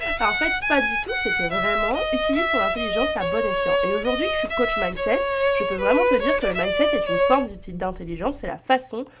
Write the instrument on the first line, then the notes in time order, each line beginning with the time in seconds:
violin
0.00 E5
0.19 F#5
0.61 G#5
1.08 F#5
1.50 E5
1.93 D#5
2.35 E5
2.75 D#5
3.20 C#5
4.04 D#5
4.49 E5
4.96 C#5
5.78 B4
6.19 C#5
6.41 D5
6.54 E5
6.63 D5
7.05 C#5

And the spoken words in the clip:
En fait, pas du tout, c'était vraiment utilise ton intelligence à bon escient. Et aujourd'hui que je suis coach mindset, je peux vraiment te dire que le mindset est une forme d'intelligence, c'est la façon